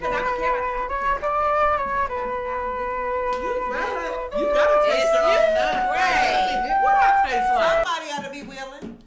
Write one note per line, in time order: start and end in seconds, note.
0.00 0.88 B4
0.88 1.18 C#5
1.21 1.77 D5
1.77 2.07 C#5
2.08 4.31 B4
4.32 4.90 D5
4.90 5.50 E5
5.52 6.67 F#5
6.67 7.26 G5
7.29 7.56 F#5
7.56 7.84 E5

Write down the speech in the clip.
Cause I don't care about I don't care about that. Cause I take it out, out and lick it my damn. You better. You gotta It's taste your you, own nut. right. What I taste like? Somebody ought to be willing.